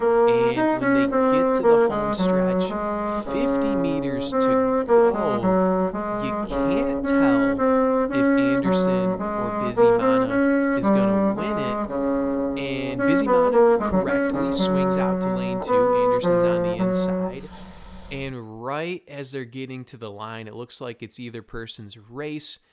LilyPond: \new Staff \with { instrumentName = "bassoon" } { \time 4/4 \tempo 4 = 111 ais4 dis'8 cis'8 c'4 ais8 gis8 | fis4 gis4 cis2 | c'4 ais8 gis8 fis4 gis4 | cis4 cis'4 c'4 cis'4 |
fis4 gis4 ais8 c'8 cis'4 | g4 gis4 cis2 | cis'8 b8 ais8 gis16 fis16 cis'8 cis8 fis4~ | fis4 b4 f4 fis4 | }